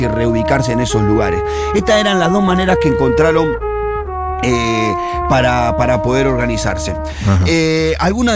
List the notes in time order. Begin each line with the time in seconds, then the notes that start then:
0.00 D#4
0.89 G#4
1.80 F#4
2.67 A#4
3.60 G#4
4.05 F#4
4.49 F4
5.36 D#4